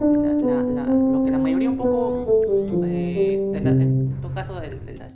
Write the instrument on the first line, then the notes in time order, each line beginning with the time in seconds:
tuba
0.00 D4
0.42 B3
0.86 C4
1.81 B3
2.26 A3
2.47 G3
2.71 F3
3.15 G3
3.63 C3